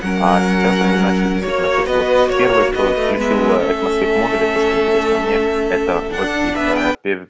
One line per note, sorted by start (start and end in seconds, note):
0.00 1.43 F#3
0.00 1.42 C#4
0.00 1.45 A#4
0.00 1.41 F#5
1.41 1.86 A#3
1.41 3.15 F#4
1.41 1.85 C#5
1.41 1.87 C#5
1.86 2.29 B3
1.86 2.28 B4
1.86 2.29 D#5
2.28 2.72 A#3
2.28 2.72 C#5
2.28 2.73 C#5
2.73 2.95 B3
2.73 3.57 B4
2.73 3.16 D#5
2.95 3.17 A3
3.17 3.60 G#3
3.17 3.59 B3
3.17 6.12 E5
3.57 6.10 A3
3.57 6.09 C#4
3.57 6.51 A4
6.09 6.95 D4
6.09 6.54 D4
6.09 6.55 F#5
6.54 6.95 B3
6.54 6.95 B4
6.54 6.75 E5
6.75 6.95 G5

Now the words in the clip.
А сейчас они начали действительно, то есть, вот первый, кто включил ECMAScript модули, то, что интересно мне, это WebKit. А,